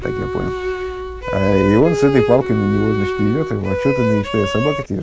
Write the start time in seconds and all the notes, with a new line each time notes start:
0.01 F#4
1.21 B4
1.82 G#4
2.40 F#4
3.64 B4
4.23 C#5